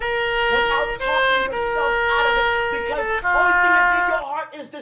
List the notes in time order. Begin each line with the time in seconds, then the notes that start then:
0.00 A#4
0.99 C5
1.51 A#4
2.96 A4
3.22 F4